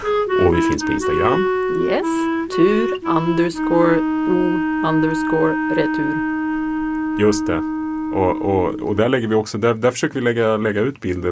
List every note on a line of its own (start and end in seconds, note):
0.02 0.27 G#4
0.27 0.50 F#4
0.50 0.75 E4
0.77 0.99 D#4
0.99 1.98 F#4
1.98 2.48 E4
2.48 2.98 F#4
3.02 3.51 E4
3.51 9.01 D#4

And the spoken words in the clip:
Och vi finns på Instagram. Yes. Tur underscore o underscore retur. Just det. Och, och, och där lägger vi också, där, där försöker vi lägga, lägga ut bilder